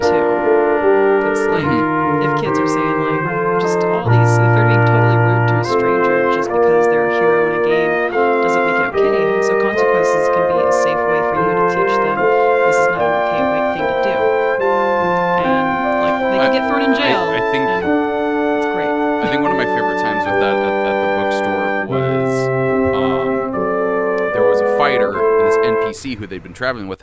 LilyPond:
<<
  \new Staff \with { instrumentName = "trumpet" } { \time 4/4 \tempo 4 = 74 ais'2. c''4~ | c''4 ais'2 c''4 | d''4. dis''8 f''4 dis''4~ | dis''4 d''4 c''4 f''4 |
g''2 a''4 g''4~ | g''4 a''4 fis''2 | a''4 g''2 e''4~ | e''4 d''2 c''4 | }
  \new Staff \with { instrumentName = "horn" } { \time 4/4 f'4 g'8 a'8 ais'2 | a'4 f'2.~ | f'2. ais'4 | c''4. ais'8 a'8 ais'8 c''4 |
d''4 c''2~ c''8 d''8 | c''8 ais'8 a'2.~ | a'4 b'2 g'4~ | g'4 a'4 b'4 a'4 | }
  \new Staff \with { instrumentName = "trombone" } { \time 4/4 d'2 f'4 g'4 | f'8 dis'8 d'2 c'4 | ais2 c'4 g'4 | f'1~ |
f'4 e'4 f'2 | e'2 d'2~ | d'2. c'4~ | c'2 b4 e'4 | }
  \new Staff \with { instrumentName = "tuba" } { \time 4/4 ais8 a8 g4 dis8 d8 dis4 | f4 ais,2 a4 | ais2 a4 g4 | a4 ais4 f8 g8 a4 |
ais8 c'8 ais8 a8 g8 f8 c'4~ | c'4 cis'4 d'2 | fis4 g2 c4 | c'4 fis4 gis4 a4 | }
>>